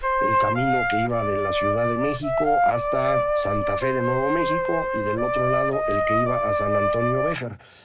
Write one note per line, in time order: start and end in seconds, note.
0.02 0.54 C5
0.54 1.09 F5
1.10 2.19 D5
2.22 2.44 E5
2.44 2.71 F5
2.71 3.80 D5
3.80 5.16 C5
5.16 5.71 D5
5.71 6.25 D#5
6.25 7.34 D5